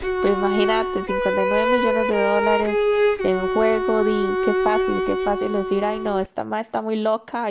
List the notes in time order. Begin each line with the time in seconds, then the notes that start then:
0.02 F#4
1.07 B4
2.11 A#4
2.65 G#4
3.19 F#4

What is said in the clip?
Pero imagínate, 59 millones de dólares en juego, di, qué fácil, qué fácil decir, ay no, esta ma está muy loca